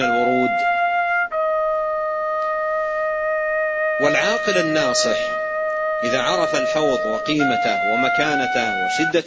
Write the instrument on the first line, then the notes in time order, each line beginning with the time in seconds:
trumpet
0.00 F5
1.30 D#5
7.38 F5
8.25 F#5